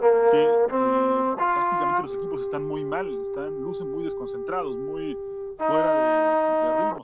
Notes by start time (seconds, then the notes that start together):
0.00 A#3
0.69 C4
1.39 F4
2.04 G4
5.58 D#4